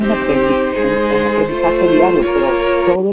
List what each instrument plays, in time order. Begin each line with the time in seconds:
0.00 cello C4, viola D#4, violin G4 C5
0.74 cello G#3, violin G#4
1.47 cello A3, viola F4, violin C5
2.21 cello A#3, violin A#4 C#5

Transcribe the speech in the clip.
un, un aprendizaje diario, pero todo